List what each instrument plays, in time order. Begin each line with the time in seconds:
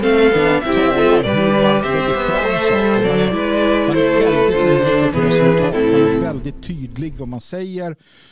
0.00 cello A3, viola C4, violin A4 F5
0.31 cello B3, viola D4
0.60 cello C4, viola E4, violin G4 E5
0.94 viola F4, violin A4
1.23 cello G3, viola G4, violin B4 D5
1.82 cello C4, violin C5 E5
2.14 cello B3
2.42 cello A3, viola A4
2.72 cello G3
3.03 cello F#3, violin D5
3.30 cello G#3, viola E4, violin B4
3.93 cello A3, violin A4 C5
4.23 violin B4
4.51 cello D3, viola F4, violin C5
4.83 viola D4
5.12 cello E3, viola B3, violin G#4 B4
5.39 viola C4
5.58 viola D4
5.71 cello A2, viola C4, violin E4 A4